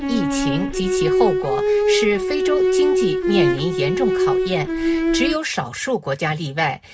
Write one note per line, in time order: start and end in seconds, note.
0.00 0.71 C#4
0.72 1.44 F#4
1.44 2.14 G#4
2.14 3.21 F#4
3.21 3.57 F4
3.58 4.65 F#4
4.66 5.36 E4